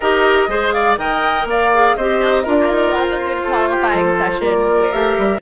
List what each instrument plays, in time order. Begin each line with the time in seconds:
0.00 bassoon D#4, clarinet G4, oboe A#4, flute D#5
0.48 bassoon G#3, clarinet G#4, oboe C5
0.72 oboe D5, flute F5
0.97 bassoon D#3, clarinet A#4, oboe D#5, flute G5
1.44 bassoon A#3, oboe D5
1.50 flute F5
1.73 clarinet G#4
1.96 bassoon C4, clarinet G4, oboe C5, flute D#5
2.43 bassoon D4, clarinet F4, oboe A#4
2.49 flute D5
2.70 bassoon D#4
2.96 bassoon F4, flute C5
3.43 oboe A4
3.70 oboe G4
3.90 bassoon F3, oboe A4
4.39 bassoon A#3, flute D5
4.46 oboe A#4
4.92 bassoon A3, clarinet G4, flute E5
5.18 bassoon G3